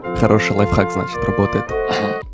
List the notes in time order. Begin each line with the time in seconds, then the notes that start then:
0.00 F3 C4 A4 F5
0.56 F4
1.12 A#3 A#4 D5
1.65 A3 F#4 C5 D#5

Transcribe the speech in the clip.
Хороший лайфхак, значит, работает. Ага.